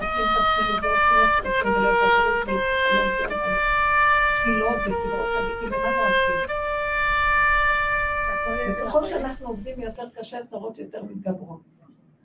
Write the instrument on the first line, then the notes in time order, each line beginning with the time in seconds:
oboe
0.00 D#5
0.81 D5
1.43 C5
1.64 A#4
2.47 C5
3.29 D5
4.90 A#4
5.70 C5
6.48 D5